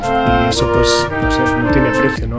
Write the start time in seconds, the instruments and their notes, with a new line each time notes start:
0.00 bassoon A3, clarinet C4, oboe C5, flute F5
0.53 bassoon A#3, clarinet F4, oboe A#4, flute D5
1.08 bassoon D#4, clarinet D#4, oboe G4, flute A#4
1.62 bassoon D4, oboe A4, flute C5
1.91 bassoon C4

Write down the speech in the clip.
Y eso pues, no sé, no tiene precio, ¿no?